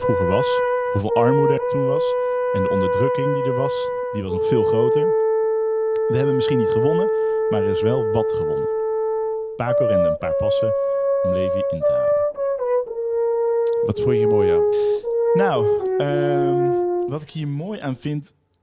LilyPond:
\new Staff \with { instrumentName = "horn" } { \time 4/4 \tempo 4 = 112 b'2 ais'4 b'4~ | b'1 | a'1~ | a'1~ |
a'2 d''4 cis''4~ | cis''2 d''4 cis''8 b'8 | ais'2 gis'2 | ais'4 gis'8 fis'8 f'2 | }